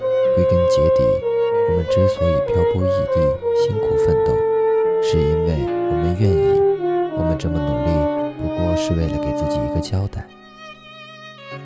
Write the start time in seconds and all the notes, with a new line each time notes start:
0.00 C5
1.22 A#4
1.86 C5
2.16 C#5
2.46 A#4
2.78 C#5
3.07 C5
3.41 A#4
3.72 A4
5.55 F4
6.18 G4
6.78 F4
7.09 D#4
7.44 D4
8.35 D#4
8.99 D4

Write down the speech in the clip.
归根结底，我们之所以漂泊异地、辛苦奋斗，是因为我们愿意。我们这么努力，不过是为了给自己一个交代。